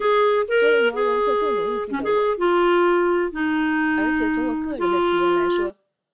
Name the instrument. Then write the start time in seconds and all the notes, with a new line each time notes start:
clarinet
0.00 G#4
0.48 A#4
0.93 G#4
1.89 C#4
2.03 G#4
2.37 F4
3.32 D#4
4.77 F4